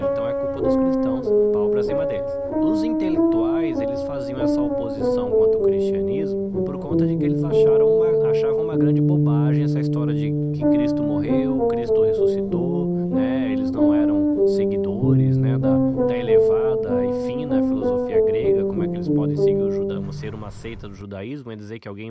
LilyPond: \new Staff \with { instrumentName = "tuba" } { \time 4/4 \tempo 4 = 96 cis'4 c'4 gis4 cis'4 | dis'4 e'4 cis'4 d'8 cis'8 | b8 a8 g4. fis8 e8 d8 | a2 d2~ |
d4 d'4 c'8 ais8 a8 g8 | f4 c'4 d'4 g4 | c4 c'8 b8 a4 b4 | c'8 b8 a8 g8 f8 d8 g4 | }